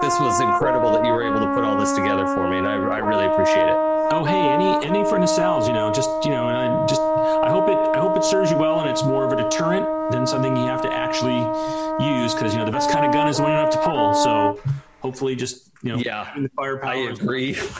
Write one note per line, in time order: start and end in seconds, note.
0.00 0.61 F4
0.63 1.19 D#4
1.19 3.01 C#4
3.04 4.23 D#4
4.23 4.83 D4
4.86 12.72 D#4
12.72 13.33 D4
13.34 13.94 D#4
13.94 14.55 D4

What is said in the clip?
This was incredible that you were able to put all this together for me, and I I really appreciate it. oh hey any any of sal's you know just you know and i just i hope it i hope it serves you well and it's more of a deterrent than something you have to actually use because you know the best kind of gun is the one you don't have to pull so hopefully just you know Yeah, the firepower I agree.